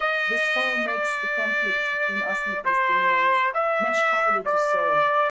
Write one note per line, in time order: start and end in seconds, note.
0.00 0.87 D#5
0.87 2.64 D5
2.64 3.53 C5
3.54 4.42 E5
4.45 5.30 D5